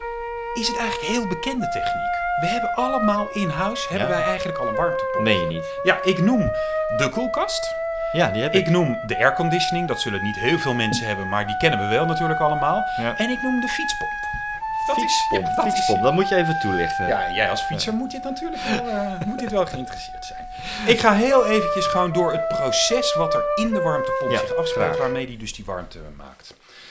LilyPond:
\new Staff \with { instrumentName = "flute" } { \time 4/4 \tempo 4 = 76 ais'2 f''4. dis''8 | cis''4 dis''8 cis''8 c''4 cis''4 | dis''4 e''2~ e''8 fis''8~ | fis''8 gis''2 fis''4.~ |
fis''8 gis''2 a''4 fis''8~ | fis''8 g''2 fis''4.~ | fis''2. d''4 | e''4 d''4 c''4 b'4 | }